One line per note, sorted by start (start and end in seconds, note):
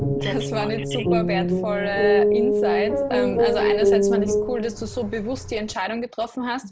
0.00 1.04 C#3
1.04 1.49 F3
1.49 1.95 F#3
1.96 2.88 G#3
2.89 3.10 C#4
3.10 3.33 B3
3.35 3.57 A#3
3.57 3.80 G#3
3.80 4.26 G3
4.26 4.72 G#3